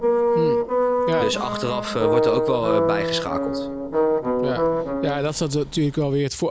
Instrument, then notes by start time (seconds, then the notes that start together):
bassoon
0.00 A#3
0.67 B3
1.32 G#3
1.98 D#3
2.61 E3
3.24 C#3
3.91 D#3
4.21 B2
4.55 E3
4.83 C#3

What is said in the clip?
Hmm. Ja. Dus achteraf uh, wordt er ook wel uh, bijgeschakeld. Ja. ja, dat is natuurlijk wel weer het voor.